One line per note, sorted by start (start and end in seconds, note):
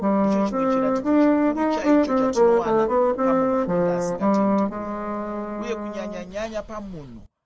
0.00 0.50 G3
0.50 1.02 C4
1.03 1.55 D4
1.55 1.81 D#4
1.83 2.07 D4
2.07 2.33 C4
2.34 2.60 A#3
2.63 2.87 A3
2.87 3.13 B3
3.17 3.66 C4
3.66 4.19 F3
4.19 4.69 G3
4.69 6.25 G#3